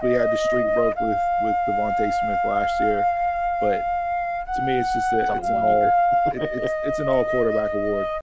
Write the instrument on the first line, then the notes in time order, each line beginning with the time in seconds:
flute
0.00 D#5
0.95 F5
4.45 F#5
5.40 F5
6.35 D#5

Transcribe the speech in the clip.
we had the streak broke with with DeVonta Smith last year, but to me, it's just a, It's it's an all it, it's it's an all quarterback award.